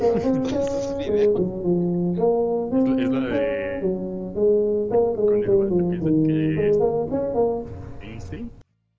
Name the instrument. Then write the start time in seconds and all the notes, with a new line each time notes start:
tuba
0.00 A#3
0.23 C4
0.51 C#4
1.07 G#3
1.37 F#3
1.63 F3
2.17 A#3
2.71 C4
3.30 C#4
3.81 F#3
4.35 G#3
4.90 A#3
5.16 G#3
5.46 G3
5.69 F3
6.00 D#3
6.56 G#3
6.79 A#3
7.10 C#4
7.34 A#3